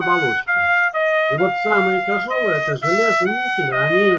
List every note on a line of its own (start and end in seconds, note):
0.00 0.45 F#5
0.47 0.93 F5
0.93 1.38 D#5
1.38 2.29 F5
2.29 2.76 D#5
2.81 3.25 E5
3.25 3.71 F#5
3.71 4.17 D#5